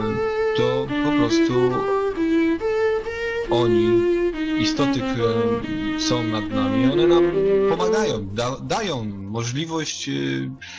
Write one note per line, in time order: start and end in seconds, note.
0.00 0.86 A4
0.88 1.29 D4
1.29 1.50 E4
1.50 1.70 F#4
1.70 2.13 G4
2.16 2.59 E4
2.60 3.03 A4
3.05 3.47 A#4
3.47 4.33 F4
4.33 4.75 D#4
4.75 4.97 C#4
4.98 5.18 C4
5.18 5.61 A#3
5.63 6.49 D#4
6.50 6.92 C4
6.92 7.32 F3
7.32 7.75 G3
7.76 8.20 A3